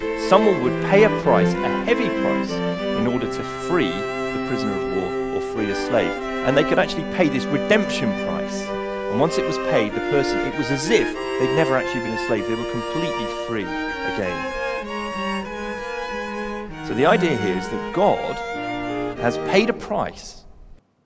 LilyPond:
<<
  \new Staff \with { instrumentName = "violin" } { \time 4/4 \tempo 4 = 97 c''4. b'8 a'8 b'8 c''4 | d''4 e''2.~ | e''4 g''8 f''8 e''4 d''4~ | d''2. dis''4 |
f''4 g''8 gis''8 ais''4 a''4 | ais''2 g''4 gis''4 | ais''4 gis''2 fis''4~ | fis''4 f''2 dis''4 | }
  \new Staff \with { instrumentName = "violin" } { \time 4/4 a'4 g'4 f'4 e'4 | a'8 g'2.~ g'8~ | g'1~ | g'2 b'4 c''4 |
ais'2 c''2 | d''2 ais'4 c''4 | cis''4 b'2 ais'4~ | ais'2~ ais'8 gis'8 g'4 | }
  \new Staff \with { instrumentName = "viola" } { \time 4/4 e'4. d'8 c'2~ | c'8 b8 c'2.~ | c'4 d'4 c'4 b4~ | b2 g'2 |
f'4 dis'8 f'8 g'4 f'4~ | f'2 dis'2~ | dis'1~ | dis'2 d'4 ais4 | }
  \new Staff \with { instrumentName = "cello" } { \time 4/4 a4 e4 f8 g8 a8 g8 | f8 g8 c2.~ | c4 b4 c'4 g4~ | g2. c'4 |
d'4 dis'4 e'4 f'4 | ais2 dis'8 cis'8 c'8 ais8 | gis8 g8 gis8 ais8 gis4 dis8 f8 | fis8 gis8 ais4 ais,4 dis4 | }
>>